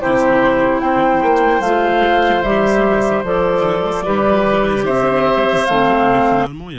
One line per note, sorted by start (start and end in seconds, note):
0.00 0.82 C3
0.00 1.62 E4
0.00 0.81 G4
0.00 0.80 C5
0.80 1.22 C4
0.80 4.05 C5
0.80 1.61 G5
1.22 1.60 A#3
1.60 2.41 A3
1.60 2.44 F4
1.60 2.42 F5
2.42 3.23 G3
2.42 3.24 G4
2.42 3.23 E5
3.23 4.04 F3
3.23 4.05 A4
3.23 4.86 D5
4.05 4.85 G3
4.05 5.67 G4
4.05 4.85 B4
4.85 5.67 C4
4.85 6.47 C5
4.85 5.65 E5
5.65 6.47 A3
5.65 6.47 C4
5.65 6.46 F5